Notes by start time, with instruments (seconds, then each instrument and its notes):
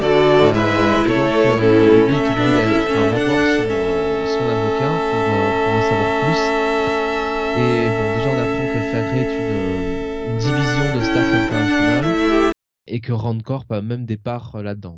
0.00 cello D3, viola F#4, violin A4 D5
0.52 cello G#3, viola E4, violin B4 E5
1.07 cello A3, violin A4 C#5
1.56 cello A2, viola C#4, violin E4 A4
2.11 cello A3, violin A4 E5
2.36 cello B3, viola D4
2.63 cello C#4, viola E4
2.86 cello A3, viola C#4
3.14 cello D4, viola D4, violin F#5
3.66 cello A3, viola C#4, violin E5
10.42 viola D4, cello D4, violin F#5
10.95 cello C#4, viola E4, violin G5
11.51 viola D4, cello D4, violin F#5
12.01 cello A3, viola E4, violin E5
12.29 violin G4